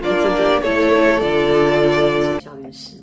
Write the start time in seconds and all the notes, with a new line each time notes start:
0.00 A#3 D4 F4 D5
0.37 G4
0.61 A3 E4 A4 C#5
1.20 D3 F4 D5